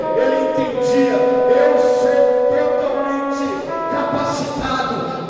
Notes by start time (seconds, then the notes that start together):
0.00 D#4
0.72 B3
2.93 C#4
3.67 E4